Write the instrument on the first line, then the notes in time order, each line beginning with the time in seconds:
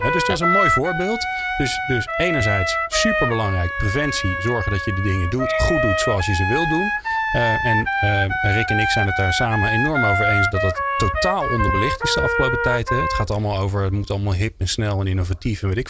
trumpet
0.00 B4
0.41 E5
0.84 F#5
2.06 E5
2.91 D#5
3.30 C#5
5.38 D#5
6.18 G#5
7.04 A5
7.85 G5
8.28 F#5
8.67 G5
9.07 F#5
9.49 G#5
9.93 F5
10.53 D#5
10.75 C#5
11.14 D#5
11.40 C#5
11.57 C5
12.00 A#4
12.87 C5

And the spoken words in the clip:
Hè? Dus dat is een mooi voorbeeld. Dus, dus enerzijds superbelangrijk preventie. Zorgen dat je de dingen doet, goed doet zoals je ze wil doen. Uh, en Rick en ik zijn het daar samen enorm over eens dat dat totaal onderbelicht is de afgelopen tijd. Hè? Het gaat allemaal over, het moet allemaal hip en snel en innovatief en weet ik